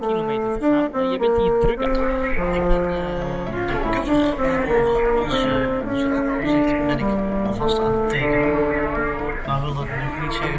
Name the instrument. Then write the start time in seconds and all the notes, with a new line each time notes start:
bassoon
0.00 A3
0.60 D4
0.92 C4
1.18 A#3
1.76 C4
2.36 F3
3.51 F4
3.83 E4
4.06 D4
4.37 C4
4.67 A#3
5.29 C4
5.84 C#4
6.43 D4
6.99 G3
7.58 A3
8.18 D3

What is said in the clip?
kilometer te gaan. je bent hier druk aan. Ik ben de cover voor onze straafoverzicht ben ik alvast aan het tekenen. Nou wil dat nog niet zeggen